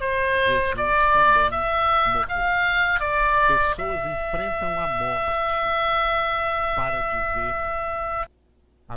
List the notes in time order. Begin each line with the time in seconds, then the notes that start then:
0.00 C5
0.77 D5
1.51 E5
2.28 F5
3.00 D5
3.77 E5